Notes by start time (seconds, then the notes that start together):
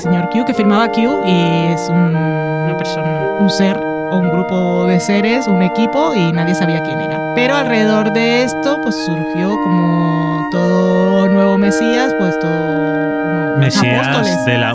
0.00 A#3 D4 A#4 F5
0.53 G#3 C4
0.81 D4
1.08 G3
1.60 F3
2.11 D#3 D#4 G5
2.63 F3
3.19 G3
3.71 D#3
4.23 A#3 F5
5.29 D4
6.33 D#3 D#4 G5
8.47 D#4
8.97 G#5
9.49 D4 F4 A#5
10.52 A#3 A#4 D5
11.59 D#4 D#5 G5
12.65 D4
13.68 C4 D#4 G#5